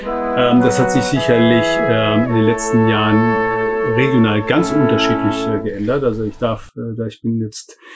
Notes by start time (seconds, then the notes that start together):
0.00 G#3 B3 E4 B4
0.56 F#3 F#4
1.13 E3 E4 G#4 E5
2.25 A3 A4 C#5
4.52 A2 C#4 E4 A4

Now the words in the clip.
Ähm, das hat sich sicherlich ähm, in den letzten Jahren äh, regional ganz unterschiedlich äh, geändert. Also ich darf, äh, ich bin jetzt